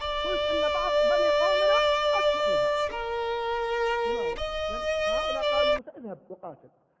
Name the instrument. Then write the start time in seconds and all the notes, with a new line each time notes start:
violin
0.00 D5
2.91 A#4
4.36 D#5
5.42 D5